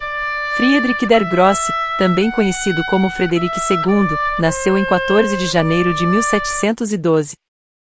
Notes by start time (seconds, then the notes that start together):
0.00 D5
1.12 E5
2.21 F#5
3.35 E5
3.87 D5
4.45 C5
5.55 D5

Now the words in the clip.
Friedrich der Grosse, também conhecido como Frederico II, nasceu em 14 de janeiro de 1712.